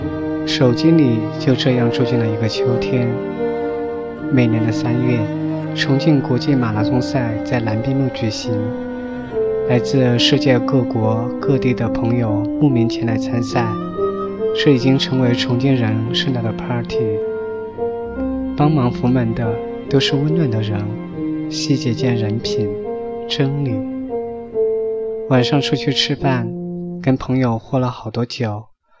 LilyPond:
\new Staff \with { instrumentName = "tuba" } { \time 4/4 \tempo 4 = 71 dis2 ais4 g4 | ais4 dis2. | d'4 cis'4 b4 a4 | d'8 c'8 b8 g8 c'8 d'8 e'8 c'8 |
f8 g8 a8 f8 c'4 f4 | a4 ais8 c'8 f4 ais8 gis16 ais16 | g8 f8 dis4 g8 gis8 ais4 | c'8 ais8 a4 ais4 f4 | }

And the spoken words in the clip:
手机里就这样住进了一个秋天。每年的三月，重庆国际马拉松赛在南滨路举行，来自世界各国各地的朋友慕名前来参赛，这已经成为重庆人盛大的 party。帮忙扶门的都是温暖的人，细节见人品，真理。晚上出去吃饭，跟朋友喝了好多酒，